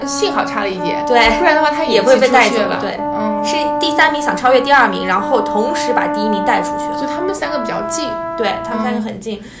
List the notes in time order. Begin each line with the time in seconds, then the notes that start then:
0.00 C#4
0.74 D4
2.22 C#4
2.95 D4
4.42 C#4
5.18 D4
7.40 E4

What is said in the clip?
幸好差了一截，对，不然的话他也会被带走挤出去了。对，嗯，是第三名想超越第二名，然后同时把第一名带出去了。所以他们三个比较近，对他们三个很近，